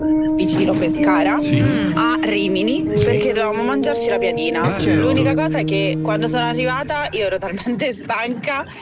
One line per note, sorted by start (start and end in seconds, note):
0.00 0.95 D#4
0.96 1.90 D4
1.90 2.85 D#4
2.86 3.81 G#3
3.81 4.76 A#3
4.78 6.68 D#3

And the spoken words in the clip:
vicino Pescara Sì. a Rimini perché dovevamo mangiarci la piadina. Eh, certo. L'unica cosa è che quando sono arrivata io ero talmente stanca